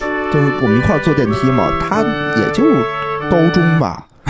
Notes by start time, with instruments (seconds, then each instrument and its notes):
0.00 tuba D4, clarinet F#4, trumpet A4, oboe D5
0.64 tuba G3, clarinet G4, trumpet B4
1.25 tuba F#3, trumpet C#5, oboe E5
1.61 tuba E3
1.91 tuba D3, clarinet A4, trumpet D5, oboe F#5
2.54 tuba A3, trumpet C#5, oboe E5
3.19 tuba D3, trumpet D5, oboe F#5